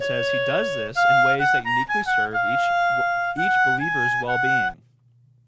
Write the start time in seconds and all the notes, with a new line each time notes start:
0.00 C#5
0.95 F5
1.38 F#5
1.64 A#5
1.87 G#5
2.05 F#5
2.32 F5
3.36 F#5
3.79 G#5
4.26 F#5